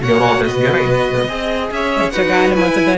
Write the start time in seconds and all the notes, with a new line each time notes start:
0.00 A#3 F#4 C#5 F#5
0.42 B3 B4 D#5
1.27 C4 G#4 D#5
1.71 C#4 C#5 E5
2.10 D#4 F#4 B4 F#5
2.55 E4 G#5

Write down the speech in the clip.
gerovės gerai. Ne? Ar čia galima tada